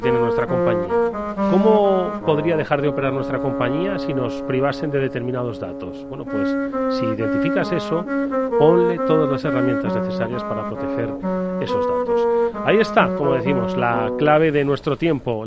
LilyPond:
\new Staff \with { instrumentName = "bassoon" } { \time 4/4 \tempo 4 = 134 ais4 f4 ais8 gis8 g4 | gis4 gis,4 cis2~ | cis1~ | cis2 cis'4 c'4 |
cis'4 gis4 cis'8 c'8 ais4 | c'4 cis'4 fis4 gis4 | cis4 fis4 b4 ais4 | gis4 fis8 e8 fis4 b,4 | }